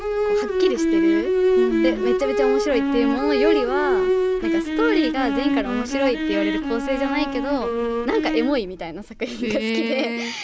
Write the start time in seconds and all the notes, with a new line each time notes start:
0.00 G#4
0.48 F#4
0.76 E4
1.23 F#4
1.70 E4
1.96 F#4
2.19 G#4
2.70 C#4
3.17 G#4
3.66 F#4
4.41 E4
4.65 D#4
5.14 C#4
5.64 B3
5.89 C#4
6.13 D#4
6.61 C#4
7.61 A#3
8.08 D#4